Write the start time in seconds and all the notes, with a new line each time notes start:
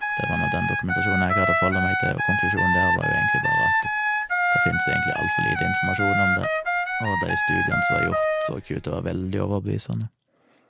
0.00 G#5
0.88 F#5
1.29 E5
1.71 F#5
2.17 G#5
2.56 A5
3.01 G#5
3.43 A5
3.83 G#5
4.29 F5
4.71 F#5
5.14 G#5
5.55 F#5
5.98 F5
6.42 D#5
6.65 F5
6.85 F#5
7.04 A#5
7.27 G#5
7.70 F5
8.11 D#5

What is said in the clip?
det var nå den dokumentasjonen jeg hadde forholdt meg til, og konklusjonen der var jo egentlig bare at det finnes egentlig altfor lite informasjon om det, og de studiene som var gjort, så ikke ut til å være veldig overbevisende.